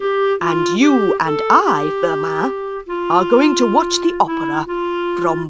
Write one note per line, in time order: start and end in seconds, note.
0.00 0.39 G4
0.39 0.79 F4
0.79 1.20 G4
1.24 1.63 A4
1.63 2.85 G4
2.86 4.24 F4
4.24 4.64 E4
4.65 5.46 F4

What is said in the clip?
And you and I, Firmin, are going to watch the opera from